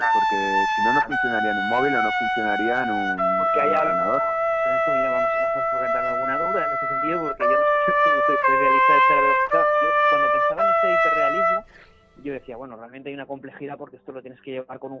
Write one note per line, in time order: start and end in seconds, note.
0.00 1.05 A5
1.10 3.17 F#5
3.17 7.38 E5
7.40 8.43 D5
8.43 9.48 C5
9.50 10.55 D5
10.57 11.63 E5